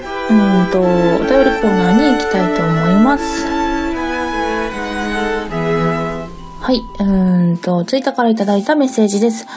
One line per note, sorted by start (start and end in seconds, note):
0.00 0.81 E4
0.00 0.81 G4
0.00 0.78 G5
0.08 0.81 B4
0.81 1.59 C#4
0.81 1.59 E4
0.81 3.92 A4
0.81 1.21 A5
1.22 1.61 G5
1.59 3.15 D4
1.59 3.16 D4
1.59 2.38 F#5
2.38 3.16 E5
3.16 3.94 C#4
3.16 4.72 E4
3.16 3.94 A5
3.92 4.32 B3
3.92 5.09 B4
3.92 4.70 G#5
4.32 4.71 A3
4.70 5.49 G#3
4.70 5.50 D#4
4.70 5.48 F#5
5.12 5.48 A4
5.48 6.27 E3
5.48 6.28 B3
5.48 6.26 G#4
5.48 6.28 E5